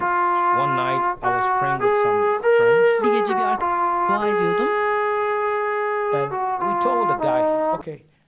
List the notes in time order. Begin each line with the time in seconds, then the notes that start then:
0.00 F4
1.23 F#4
1.80 G#4
2.42 A#4
3.01 G#4
3.28 F#4
3.60 F4
4.20 G#4
6.31 F#4
6.60 F4
7.18 D#4